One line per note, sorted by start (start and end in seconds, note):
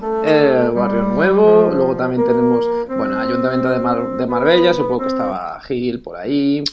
0.00 0.71 A3
0.74 1.43 G3
1.43 2.13 F3
2.16 2.86 A#3
2.87 4.27 C4
4.27 4.97 B3
4.97 5.32 C4